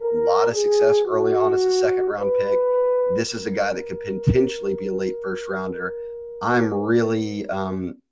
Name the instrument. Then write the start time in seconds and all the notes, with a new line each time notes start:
horn
0.00 A#4
0.53 G#4
1.04 F#4
2.17 B4
3.25 A#4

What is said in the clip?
lot of success early on as a second round pick. This is a guy that could potentially be a late first rounder. I'm really um,